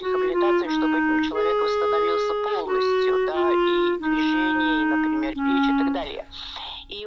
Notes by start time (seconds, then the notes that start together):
0.00 F#4
0.32 F4
0.64 D#4
1.31 G#4
2.65 F#4
3.32 F4
3.98 D#4
5.32 C#4